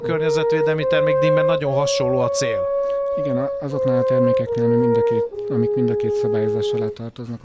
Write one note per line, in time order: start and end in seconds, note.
0.00 0.79 A#4
0.79 1.61 C5
1.62 3.67 C#5
3.69 4.46 C5
4.46 5.28 A#4
5.31 6.95 G#4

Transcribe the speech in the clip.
környezetvédelmi termék díj, mert nagyon hasonló a cél. Igen, azoknál a termékeknél, ami mind a két, amik mind a két szabályozás alá tartoznak,